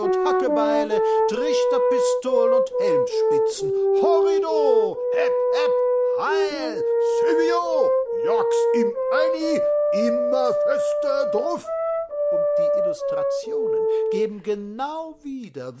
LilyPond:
\new Staff \with { instrumentName = "horn" } { \time 4/4 \tempo 4 = 134 fis'4 d'4 a'4 b'4~ | b'4 c''4 b'4 a'4 | g'2 a'4 b'4~ | b'2 g'8 dis'8 ais'4~ |
ais'4 c''4 ais'2 | c''4 d''2.~ | d''2 e''4 d''4~ | d''4 cis''4 a'2 | }